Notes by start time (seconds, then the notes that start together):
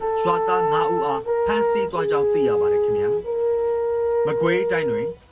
0.00 A4
1.25 A#4
1.94 G#4
3.24 A#4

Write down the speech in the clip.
ရွာသား9ဦးအား ဖမ်းဆီးသွားကြောင်းသိရပါတယ်ခင်ဗျာ။ မကွေးတိုင်းတွင်